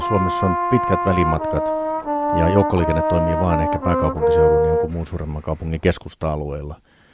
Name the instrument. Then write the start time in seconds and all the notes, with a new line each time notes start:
trombone
0.00 F4
1.37 D#4
2.04 D4
2.79 D#4
3.47 D4
3.80 C4
4.19 A#3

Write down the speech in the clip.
Suomessa on pitkät välimatkat ja joukkoliikenne toimii vaan ehkä pääkaupunkiseudun ja jonkun muun suuremman kaupungin keskusta-alueella.